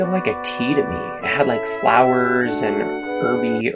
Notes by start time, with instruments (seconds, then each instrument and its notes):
0.00 tuba B3, trombone F#4, horn B4, trumpet D5
1.21 tuba C#4, trombone E4, horn A4, trumpet E5
1.81 horn G4
2.42 trombone A3, tuba D4, horn F#4, trumpet F#5
3.04 trombone B3, horn G#4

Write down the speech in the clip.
of like a tea to me. It had like flowers and herby,